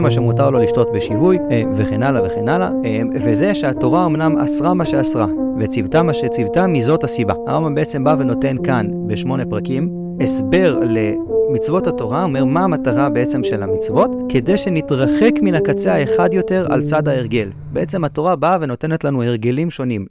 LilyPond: \new Staff \with { instrumentName = "tuba" } { \time 4/4 \tempo 4 = 112 ais,4 ais4 dis'8 d'8 c'4 | ais4 c'4 d'4 dis'4 | d'4 dis'4 c'4 ais4~ | ais2. c'4 |
f2. c'4 | e'4 a4 b4 c'4 | d'4 g8 a8 b4 cis'4 | d'4 g4 a4 d4 | }